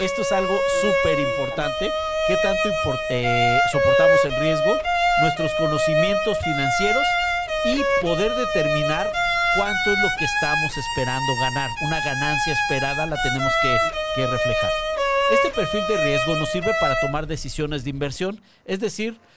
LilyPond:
\new Staff \with { instrumentName = "violin" } { \time 4/4 \tempo 4 = 112 cis''2. dis''4~ | dis''2 f''4 cis''4 | dis''4 f''4 dis''2 | f''2 dis''8 cis''8 dis''4~ |
dis''4 f''4 fis''4 gis''4 | ais''2 gis''2~ | gis''8 fis''8 e''4 dis''2 | cis''4 dis''2 e''4 | }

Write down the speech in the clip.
Esto es algo súper importante. ¿Qué tanto eh, soportamos el riesgo? Nuestros conocimientos financieros y poder determinar cuánto es lo que estamos esperando ganar. Una ganancia esperada la tenemos que, que reflejar. Este perfil de riesgo nos sirve para tomar decisiones de inversión, es decir,